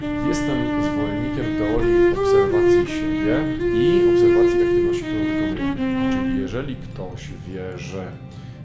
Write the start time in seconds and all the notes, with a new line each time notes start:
0.00 D4
1.41 D#4
1.80 F4
2.15 G4
2.50 F4
2.87 D#4
3.58 F4
5.01 D#4
5.58 C#4
5.76 C4